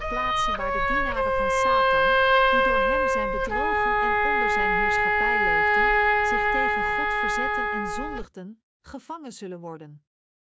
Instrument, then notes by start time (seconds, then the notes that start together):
oboe
0.00 D#5
0.58 C#5
1.14 C5
3.49 G#4